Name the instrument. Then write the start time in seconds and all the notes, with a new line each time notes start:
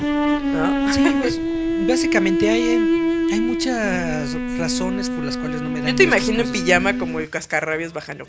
viola
0.00 D4
0.40 C#4
1.23 E4
3.81 B3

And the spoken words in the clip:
¿No? Sí, bas- básicamente hay, hay muchas razones por las cuales no me dan Yo te imagino en pijama como el cascarrabias bajando.